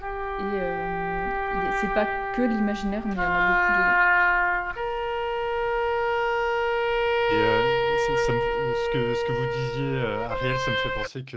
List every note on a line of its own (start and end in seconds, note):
0.00 3.15 G4
3.15 4.73 F4
4.75 10.28 A#4
10.29 11.07 C5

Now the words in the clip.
Et euh, c'est pas que l'imaginaire, mais il y en a beaucoup dedans. Et euh, ce, que, ce que vous disiez, euh, Ariel, ça me fait penser que